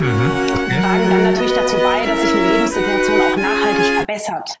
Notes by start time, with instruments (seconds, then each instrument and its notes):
0.00 cello A#3, viola C#4, violin F#4 F#5
0.69 cello F#3, viola F#4, violin A#4
1.36 cello B3, violin B4 D#5
2.02 cello C#4, viola E4, violin A#4 E5
2.69 cello D#4, viola F#4, violin B4 F#5
3.36 viola C#4, cello F4, violin G#4 G#5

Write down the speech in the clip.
mhm, okay. tragen dann natürlich dazu bei, dass sich eine Lebenssituation auch nachhaltig verbessert.